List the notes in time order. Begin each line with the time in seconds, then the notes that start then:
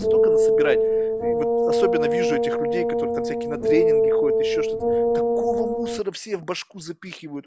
0.00 A3
1.19 A#3
3.61 A3
4.79 A#3